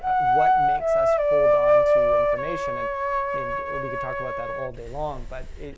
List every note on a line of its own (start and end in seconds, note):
0.00 0.79 F#5
0.79 1.18 E5
1.18 2.36 D5
2.36 4.73 C#5